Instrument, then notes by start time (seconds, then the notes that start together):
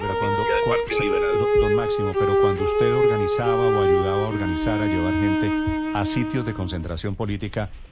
violin
0.00 A#4
0.88 G#4
2.13 G4
2.58 G#4
3.43 G4
4.29 D#4